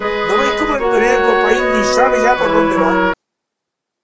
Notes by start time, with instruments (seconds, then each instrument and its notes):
0.00 bassoon G#3, clarinet G#4, oboe B4, flute D#5
0.78 bassoon A#3, clarinet F#4, oboe C#5, flute F#5
1.57 bassoon B3, flute D#5
1.96 oboe B4
2.35 bassoon E3, clarinet E4, flute C#5
2.74 bassoon F#3, oboe A#4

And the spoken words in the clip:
¿No veis cómo el periódico País ni sabe ya por dónde va?